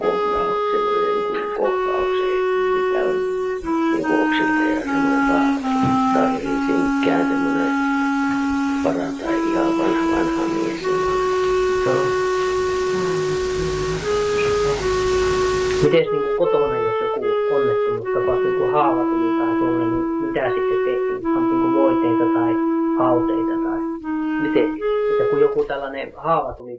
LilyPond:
\new Staff \with { instrumentName = "clarinet" } { \time 4/4 \tempo 4 = 75 gis'2 fis'2~ | fis'8 e'8 dis'4 cis'4 c'4 | cis'2.~ cis'8 e'8~ | e'4. fis'2~ fis'8~ |
fis'4. gis'4 fis'4. | gis'8 a'4 gis'4 fis'4 e'8~ | e'4. fis'4 e'4.~ | e'2 dis'4 gis'4 | }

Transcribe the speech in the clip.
kohtaus, semmoinen niin kuin kohtaukseen, että on niin kuin oksentaja semmoinen paha. Tai ei se mikään semmoinen parantaa ihan vanha, vanha mies semmoinen. Joo. Mites niin kuin kotona, jos joku onnettomuus tapahtui, joku haava tuli tai tuollainen, niin mitä sitten tehtiin? Pantiinko voiteita tai hauteita tai... Miten? Että kun joku tällainen haava tuli